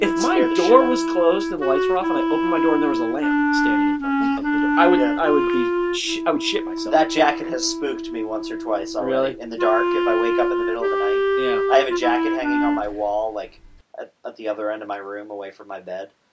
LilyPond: \new Staff \with { instrumentName = "clarinet" } { \time 4/4 \tempo 4 = 150 e'1 | fis'4 e'2. | d'2 cis'4 d'4~ | d'4 f'2 e'4~ |
e'1~ | e'1 | f'2. g'4~ | g'4.~ g'16 f'16 e'4 d'4 | }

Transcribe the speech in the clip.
if my scare the shit door was closed and the lights were off, and I opened my door and there was a lamp standing in front of the door, I would Yeah. I would be sh- I would shit myself. that jacket has spooked me once or twice already. Really? In the dark, if I wake up in the middle of the night, yeah. I have a jacket hanging on my wall, like at, at the other end of my room, away from my bed.